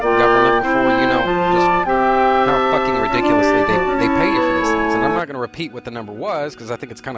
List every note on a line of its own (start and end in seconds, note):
0.00 0.62 A#3
0.00 0.61 F4
0.00 0.61 D5
0.00 1.25 G5
0.61 1.23 C4
0.61 1.22 E4
0.61 1.54 C5
1.22 1.84 F3
1.22 1.84 F4
1.22 1.85 A5
1.54 1.85 D5
1.84 3.07 C4
1.84 3.08 G4
1.84 3.22 E5
1.84 2.46 G5
2.47 4.61 A5
3.07 3.21 C#4
3.07 3.37 F4
3.21 3.67 D4
3.21 3.96 D5
3.37 3.68 G4
3.68 3.83 F3
3.68 3.97 F#4
3.86 4.32 C#4
3.96 5.19 E4
3.96 5.19 C#5
4.32 4.60 B3
4.60 5.19 A3
4.60 5.19 G#5